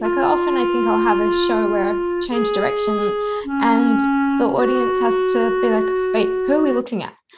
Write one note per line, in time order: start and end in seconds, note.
0.00 2.27 F4
2.30 3.43 G#4
3.44 4.55 C#4
4.55 6.81 F#4